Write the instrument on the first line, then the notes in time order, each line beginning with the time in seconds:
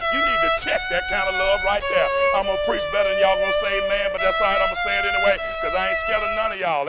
violin
0.00 E5
0.61 F#5
1.80 C#5
2.42 D5
4.17 E5
4.74 F5
5.37 E5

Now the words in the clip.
you need to check that kind of love right there. I'm gonna preach better than y'all gonna say amen, but that's all right, I'm gonna say it anyway, because I ain't scared of none of y'all.